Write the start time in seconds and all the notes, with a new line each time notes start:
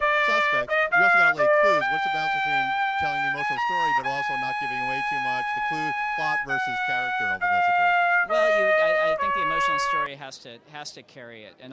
0.00 D5
0.68 D#5
0.91 F5
1.37 D5
1.80 G5
3.36 G#5
3.57 A#5
4.03 G#5
6.48 F#5
7.40 F5
8.28 D#5
9.18 C#5